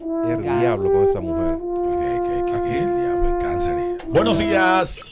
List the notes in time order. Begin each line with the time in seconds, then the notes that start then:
0.00 E4
0.41 F4
0.76 G4
1.18 E4
1.58 F4
4.03 E4